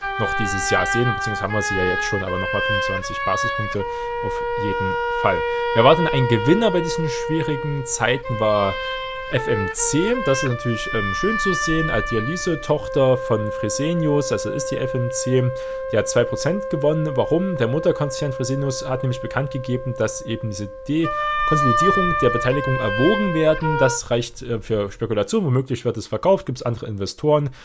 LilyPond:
\new Staff \with { instrumentName = "oboe" } { \time 4/4 \tempo 4 = 80 g'2 gis'4 c''4 | cis''4 ais'2.~ | ais'2. c''4~ | c''8 a'8 ais'8 c''8 d''2~ |
d''4 c''2.~ | c''1~ | c''1 | d''2 c''4. ais'8 | }